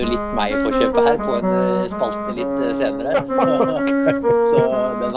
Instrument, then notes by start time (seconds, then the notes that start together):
bassoon
0.01 G#3
0.48 C#4
0.69 C4
0.92 A#3
1.18 G#3
1.41 F#3
1.90 G#3
2.34 C#3
3.27 C4
3.74 C#4
4.22 A#3
4.70 G#3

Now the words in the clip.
litt meg i forkjøpet her på en eh, spalte litt eh, senere. Så, så den